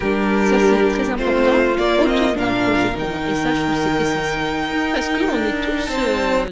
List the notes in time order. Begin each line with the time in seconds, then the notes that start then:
0.00 G3 D4 G4 A#4
1.15 A3 C4 F4 C5
1.77 A#3 D5
2.03 C4 D#5
2.34 A#2 D4 A#4 F5
2.94 D#3 D#4 G5
4.71 D#4
5.30 D4
5.84 C4 C5 A5